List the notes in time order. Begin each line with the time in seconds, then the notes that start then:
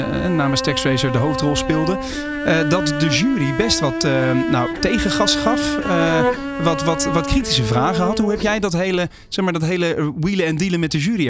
0.00 C4
2.13 D4
3.17 E4
4.78 D4
5.82 C#4
6.08 B3
6.34 C#4
7.41 A3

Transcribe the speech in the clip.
uh, namens TaxRacer de hoofdrol speelde. Uh, dat de jury best wat nou, tegengas gaf. wat, wat, wat kritische vragen had. Hoe heb jij dat hele, zeg maar, dat hele wielen en dealen met de jury